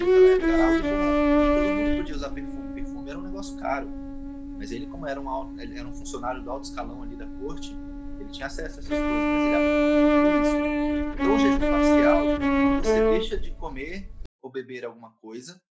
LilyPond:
\new Staff \with { instrumentName = "viola" } { \time 4/4 \tempo 4 = 145 fis'4 e'4 d'2~ | d'4 cis'2.~ | cis'1~ | cis'1~ |
cis'1~ | cis'4. d'2~ d'8~ | d'2. cis'4 | d'2 cis'4 a4 | }